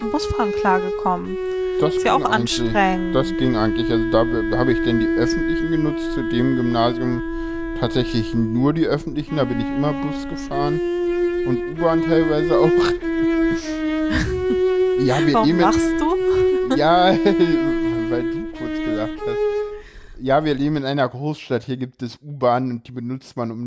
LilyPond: \new Staff \with { instrumentName = "viola" } { \time 4/4 \tempo 4 = 97 gis'2 fis'2 | e'1~ | e'1~ | e'2. cis'4~ |
cis'4 f'2 e'4 | f'4 e'4 dis'4 fis'4~ | fis'8 e'16 dis'16 e'4 fis'4 e'4~ | e'2 dis'4 gis'4 | }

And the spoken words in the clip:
dem Busfahren klargekommen. Das ist ja auch anstrengend. Das ging eigentlich. Also da, da habe ich denn die öffentlichen genutzt, zu dem Gymnasium tatsächlich nur die öffentlichen, da bin ich immer Bus gefahren und U-Bahn teilweise auch. ja, wir Warum nehmen, lachst du? Ja, weil du kurz gelacht hast ja, wir leben in einer Großstadt, hier gibt es U-Bahnen und die benutzt man, um